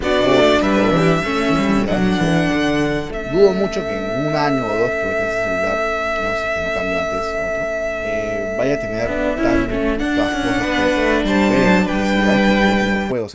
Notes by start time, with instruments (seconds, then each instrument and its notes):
0.00 cello B3, viola D4, violin F#4 D5
0.29 cello A3
0.60 cello G3, violin B4 E5
0.90 cello E3
0.96 violin G4
1.23 cello A3, viola C#4, violin A4
1.57 cello G3
1.87 cello F#3, viola D4, violin F#5
2.18 cello E3
2.52 cello D3
3.09 cello A3, viola C#4, violin E5
9.06 cello B3, viola D4
9.37 cello C#4, viola E4
9.69 cello A3, viola C#4
9.98 viola D4, cello D4, violin F#5
10.32 cello C#4
10.60 cello B3, violin B4
10.95 cello A3
11.23 cello G3, violin C5 A5
11.55 cello F#3
11.84 violin B4 G5
11.90 cello G3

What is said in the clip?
mis fotos y todo, 15 GB me sobran. Dudo mucho que en un año o dos que voy a tener ese celular, no si es que no cambio antes a otro, eh, vaya a tener tantas cosas que superen los 15 GB porque yo no tengo juegos